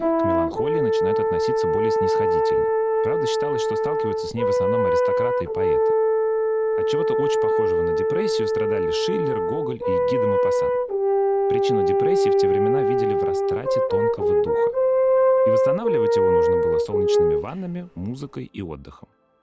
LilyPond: \new Staff \with { instrumentName = "horn" } { \time 4/4 \tempo 4 = 110 e'4 a'2.~ | a'1 | b'2 a'2~ | a'1~ |
a'2 b'2 | g'1~ | g'4 c''8 ais'8 gis'8 ais'8 c''4~ | c''4 ais'2 gis'4 | }